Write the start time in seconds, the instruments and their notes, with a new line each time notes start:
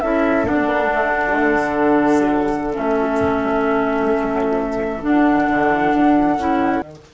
0.00 bassoon C#4, clarinet E4, oboe A4, flute E5
0.46 clarinet D4, bassoon D4, flute F#5
1.40 bassoon D3
2.72 bassoon A3, clarinet C#4, flute E5
5.01 clarinet D4, bassoon D4, flute F#5
5.48 bassoon D3
5.93 bassoon D4
6.37 bassoon C#4, clarinet E4